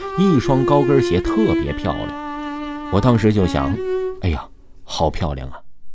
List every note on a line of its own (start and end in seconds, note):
0.00 0.42 G4
0.42 1.24 F4
1.24 1.65 E4
1.65 3.32 D4
3.37 3.74 C#4
3.74 4.16 F#4